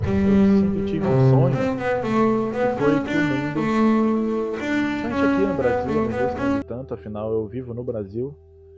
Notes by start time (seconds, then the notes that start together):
0.05 G3
1.05 C3
1.53 C4
1.78 B3
2.03 A3
2.52 B3
2.79 C#4
3.06 D4
3.56 A3
4.59 D4
5.10 C#4
5.60 B3
5.86 A3
6.10 B3
6.37 C#4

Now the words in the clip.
eu sempre tive um sonho que foi que o mundo, principalmente aqui no Brasil, eu não vou expandir tanto, afinal eu vivo no Brasil.